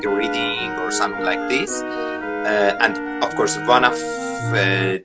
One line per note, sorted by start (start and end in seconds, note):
0.00 0.57 G#3
0.00 0.55 D4
0.00 0.56 B4
0.00 0.55 F5
0.55 0.85 F#3
0.55 1.12 D#4
0.55 1.38 A#4
0.55 1.10 F#5
0.85 1.12 G#3
1.11 1.67 A#3
1.11 1.67 D4
1.11 1.66 F5
1.40 1.67 G#4
1.67 1.94 B3
1.67 2.76 D#4
1.67 2.21 F#4
1.67 2.19 D#5
1.94 2.21 A#3
2.19 2.75 G#3
2.19 2.75 B4
2.19 3.01 F5
2.76 3.28 A#3
2.76 3.30 D4
2.76 4.68 A#4
3.03 3.85 F#5
3.28 3.82 D#3
3.28 4.12 D#4
3.85 4.39 A#3
3.85 4.94 F5
4.12 4.40 C4
4.39 4.93 A#2
4.39 4.94 D4
4.68 4.94 G#4